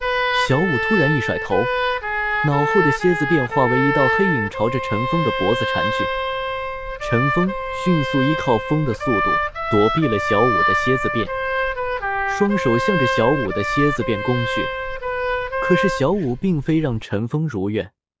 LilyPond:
\new Staff \with { instrumentName = "oboe" } { \time 4/4 \tempo 4 = 120 b'4 a'2 b'4 | gis'4 a'4 gis'4 a'4~ | a'4 c''2.~ | c''2 d''4 c''4~ |
c''2 d''4 e''4 | d''2~ d''8 c''4 b'8 | g'4 c''2 d''4 | c''2 b'4 c''4 | }